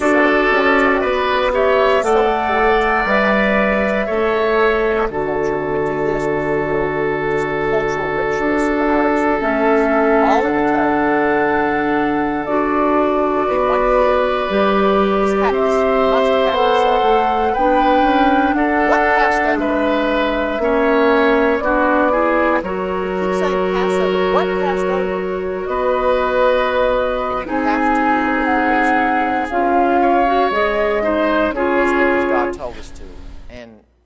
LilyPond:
<<
  \new Staff \with { instrumentName = "flute" } { \time 4/4 \tempo 4 = 59 d''4. e''8 fis''4 e''4~ | e''4 d''2.~ | d''4~ d''16 e''4 fis''4.~ fis''16~ | fis''16 d''2. e''8.~ |
e''16 fis''4 g''4 fis''4 e''8.~ | e''4~ e''16 d''4 cis''4.~ cis''16~ | cis''4~ cis''16 dis''4.~ dis''16 gis''4 | fis''4 f''4 dis''4 cis''4 | }
  \new Staff \with { instrumentName = "oboe" } { \time 4/4 a'4 b'8 cis''8 d''2 | cis''4 a'2.~ | a'1~ | a'4~ a'16 b'2 c''8.~ |
c''4~ c''16 b'4 a'4 b'8.~ | b'16 cis''4 fis'8 gis'8 ais'4.~ ais'16~ | ais'4~ ais'16 b'4.~ b'16 gis'4~ | gis'4. cis''4 c''8 gis'4 | }
  \new Staff \with { instrumentName = "clarinet" } { \time 4/4 fis'4. g'8 a'4 b'4 | a'4 fis'2.~ | fis'4~ fis'16 cis'4 d'4.~ d'16~ | d'16 fis'2 g'4.~ g'16~ |
g'16 a'4 d'2~ d'8.~ | d'16 cis'4 d'8 e'8 fis'4.~ fis'16~ | fis'2. dis'4~ | dis'4 f'8. fis'16 gis'8 dis'8 f'4 | }
  \new Staff \with { instrumentName = "bassoon" } { \time 4/4 d'8 cis'8 b4 a4 g4 | a4 d2.~ | d16 d'4 a4 d4.~ d16~ | d16 d'4 b4 g4 c'8.~ |
c'16 b8 a8 b8 cis'8 d'4 gis8.~ | gis16 ais4 b4 fis4.~ fis16~ | fis4~ fis16 b4.~ b16 c'4~ | c'4 cis'4 gis4 cis'4 | }
>>